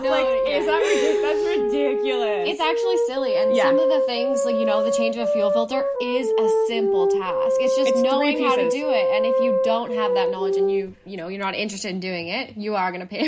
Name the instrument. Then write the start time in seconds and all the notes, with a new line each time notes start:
horn
0.00 C5
0.52 G#4
2.61 A#4
3.13 C5
4.12 C#5
5.17 D5
5.69 C#5
5.95 B4
6.20 A4
6.71 G4
7.25 C5
8.30 B4
8.78 C5
9.85 B4
10.37 G4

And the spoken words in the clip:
No, like, yeah. is that ridiculous? That's ridiculous. It's actually silly, and Yeah. some of the things, like you know, the change of a fuel filter is a simple task. It's just It's knowing how to do it, and if you don't have that knowledge and you, you know, you're not interested in doing it, you are going to pay